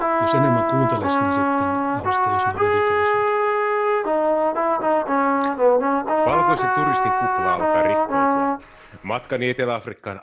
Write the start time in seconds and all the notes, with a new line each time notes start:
0.00 E4
1.02 C#4
2.04 F#4
2.57 G#4
4.05 D#4
4.55 E4
4.80 D#4
5.06 C#4
5.56 B3
5.79 C#4
6.08 D#4
6.32 F4
6.57 F#4
7.58 D#4
8.08 C#4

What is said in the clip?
jos enemmän kuuntelisi, niin sitten ihmiset ei olisi niin radikalisoituneet. Valkoisen turistin kupla alkaa rikkoutua. Matkani Etelä-Afrikkaan